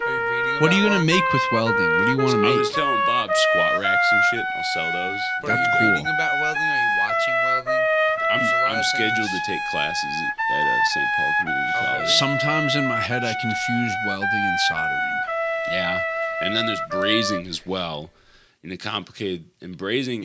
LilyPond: \new Staff \with { instrumentName = "trumpet" } { \time 4/4 \tempo 4 = 110 ais'2 c''4 ais'4 | gis'4 cis''4 dis''4 f''4 | fis''2 f''4 fis''4 | gis''4 e''4 dis''4 e''4 |
fis''4 gis''2 a''4 | gis''4 fis''4 e''2 | fis''2 g''4 fis''4 | e''2. d''4 | }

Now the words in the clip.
Are you reading? What are you gonna welding? make with welding? What do you want to make? I make? was telling Bob squat racks and shit I'll sell those But are That's you cool. reading about welding? Are you watching welding? I'm, There's a lot I'm of scheduled things- to take classes at uh, St. Paul Community Oh, College really? Sometimes in my head, I confuse welding and soldering. Yeah, and then there's brazing as well. And the complicated and brazing.